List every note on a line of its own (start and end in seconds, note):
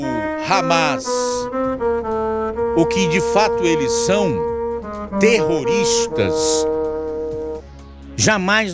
0.01 0.50 D#4
0.50 1.01 C4
1.04 1.51 B3
1.51 1.76 C4
1.79 2.02 A#3
2.02 2.53 A3
2.54 4.81 A#3
4.81 5.07 G#3
5.11 5.34 G3
5.34 5.60 D#3
5.62 6.08 A#3
6.08 7.60 D#3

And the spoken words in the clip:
Hamas o que de fato eles são, terroristas, jamais